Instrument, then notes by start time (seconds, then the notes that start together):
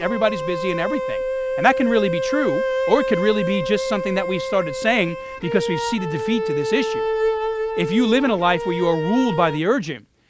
violin
0.00 C5
5.42 A#4
5.97 A4
8.39 A#4